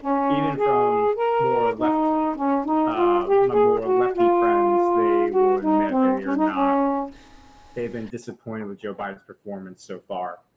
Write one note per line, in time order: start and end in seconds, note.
0.00 0.55 C#4
0.55 1.14 G#4
1.14 1.74 A#4
1.76 2.35 D#4
2.35 2.65 C#4
2.65 2.94 D#4
2.94 3.24 F4
3.24 3.49 G4
3.49 3.79 G#4
3.83 4.12 F#4
4.12 5.30 F4
5.30 5.59 F#4
5.60 5.89 D#4
5.89 6.19 C4
6.23 6.36 C#4
6.36 6.50 D#4
6.51 7.10 C#4